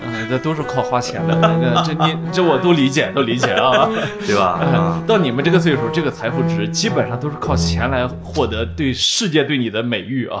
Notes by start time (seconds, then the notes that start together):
0.00 E4
0.61 B3
1.17 E3
2.27 F#3
3.45 B3
3.78 A3
4.01 G#3
4.29 F#3
4.58 E3
5.14 F#3
5.43 E3
5.73 D#3
6.29 E3
6.86 B2
7.45 E2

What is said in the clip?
嗯，这都是靠花钱来的。这这你这我都理解，都理解啊，对吧？啊，到你们这个岁数，这个财富值基本上都是靠钱来获得对世界对你的美誉啊。